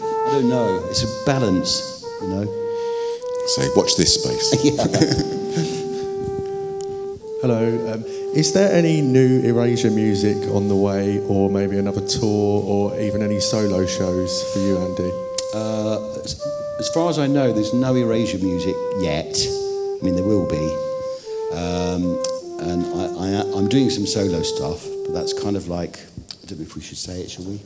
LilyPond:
\new Staff \with { instrumentName = "horn" } { \time 4/4 \tempo 4 = 75 a'8 ais'8 c''4. ais'16 a'16 ais'4 | b'4 a'4 g'2~ | g'4 a'4 g'2~ | g'1 |
c''1~ | c''8 d''4 c''4. b'4 | g'4 c''4. a'8 ais'8 c''8 | f'4 g'4 a'4 g'4 | }